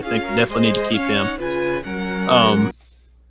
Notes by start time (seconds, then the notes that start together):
0.00 C#4 F4 G#4 F5
0.22 F#4 A#4
0.48 G#3 G#4 C5 D#5
0.93 C#4 C#5 F5
1.15 D#4 F#5
1.38 C#3 F4 B4 G#5
1.82 F#3 C#4 A#4 F#5